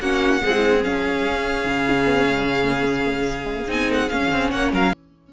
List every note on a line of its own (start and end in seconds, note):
0.00 0.41 A#3
0.00 0.41 C#4
0.00 0.43 F#4
0.00 0.83 F#5
0.41 0.82 G#3
0.41 0.85 C4
0.41 4.51 G#4
0.84 3.67 C#4
0.84 1.64 C#4
0.84 3.70 F5
1.64 3.68 C#3
3.67 4.09 C4
3.67 4.08 D#4
3.67 3.91 G#5
3.93 4.09 F#5
4.09 4.93 C#4
4.09 4.31 C#4
4.09 4.50 F5
4.31 4.52 C4
4.50 4.72 A#3
4.50 4.71 C#5
4.50 4.71 F#5
4.72 4.92 F#3
4.72 4.92 A#4
4.72 4.93 F5